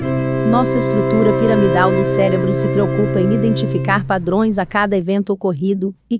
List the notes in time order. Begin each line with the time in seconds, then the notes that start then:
0.00 C3 G3 E4 C5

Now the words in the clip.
Nossa estrutura piramidal do cérebro se preocupa em identificar padrões a cada evento ocorrido e